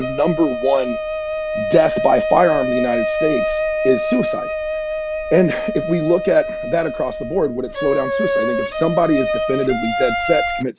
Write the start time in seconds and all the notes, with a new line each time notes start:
0.00 D#5
7.74 C#5
8.71 D#5
9.68 F5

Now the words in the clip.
number one death by firearm in the United States is suicide. And if we look at that across the board, would it slow down suicide? I think if somebody is definitively dead set to commit